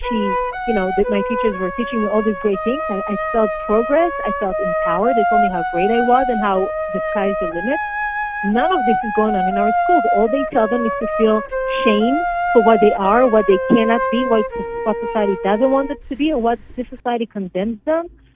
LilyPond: \new Staff \with { instrumentName = "flute" } { \time 4/4 \tempo 4 = 120 b'4 fis''4 b'4 cis''4~ | cis''4 dis''2. | cis''4 dis''4 f''4 fis''4~ | fis''4 dis''2 gis''4~ |
gis''4 fis''4 gis''8 fis''8 f''4~ | f''8 dis''8 cis''4 dis''8 cis''8 c''4 | f''2 dis''8 cis''8 c''4~ | c''4 ais'2. | }